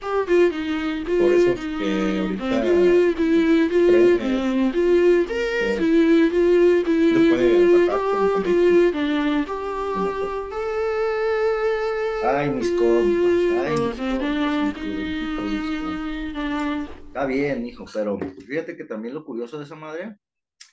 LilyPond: \new Staff \with { instrumentName = "viola" } { \time 4/4 \tempo 4 = 114 g'8 f'8 dis'4 f'4 dis'4~ | dis'8 c'8 f'4 e'4 f'4 | c'4 f'4 ais'4 e'4 | f'4 e'4 f'4 g'4 |
f'4 d'4 g'2 | a'1 | f'2 ais8 c'8 d'4 | dis'2. d'4 | }